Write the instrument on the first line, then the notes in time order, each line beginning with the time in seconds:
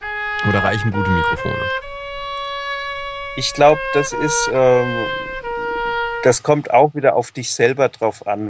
oboe
0.01 G#4
0.93 A#4
1.36 C5
1.81 C#5
3.64 C5
4.10 A#4
4.52 C5
5.43 A#4